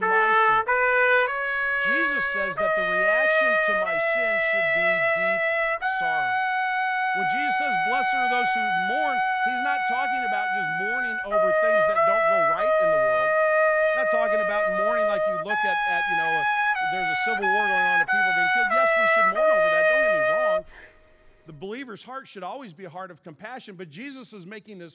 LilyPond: \new Staff \with { instrumentName = "trumpet" } { \time 4/4 \tempo 4 = 93 a'4 b'4 cis''2 | dis''2 e''2~ | e''4 fis''2.~ | fis''1~ |
fis''4. dis''4 e''4 dis''8~ | dis''1 | gis''2 fis''4 gis''4 | fis''4 e''4 dis''2 | }